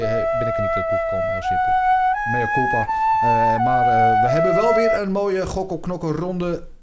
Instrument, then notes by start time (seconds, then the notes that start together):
flute
0.00 E5
1.42 F#5
2.13 G#5
2.86 A5
3.57 F#5
4.27 E5